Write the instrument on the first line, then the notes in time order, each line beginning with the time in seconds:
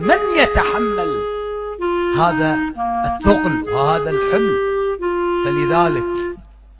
clarinet
0.01 G#4
1.78 F4
2.26 D#4
2.75 A#3
3.19 D#4
3.63 G#4
4.08 G4
4.99 F4